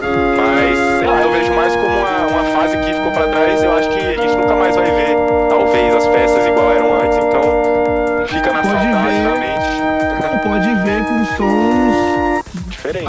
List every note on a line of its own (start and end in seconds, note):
0.00 1.03 C#4
0.00 2.09 F4
0.00 1.03 G#4
0.00 1.04 F5
1.03 2.07 A#3
1.03 12.41 A#4
1.03 2.04 G#5
2.04 3.12 D#4
2.04 4.15 D#4
2.04 4.11 G5
3.13 4.14 D#3
4.14 8.28 A#3
4.14 8.28 D4
4.14 8.30 F5
8.30 11.41 D#4
8.30 11.38 D#4
8.30 10.86 G5
10.86 11.37 G#5
11.38 12.41 D4
11.38 12.41 F4
11.38 12.41 A#5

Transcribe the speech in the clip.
Mas, sei lá, eu vejo mais como uma, uma fase que ficou para trás. Eu acho que a gente nunca mais vai ver, talvez, as festas igual eram antes. Então, fica na saudade, ver, na mente. pode ver com sons diferentes.